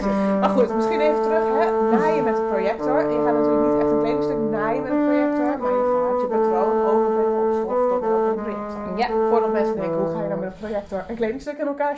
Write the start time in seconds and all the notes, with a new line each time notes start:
0.00 G3
0.67 A3
2.77 D3
4.87 D4
5.59 B3
6.28 A3
7.66 B3
8.00 A3
8.35 G#3
9.07 A3
9.75 E3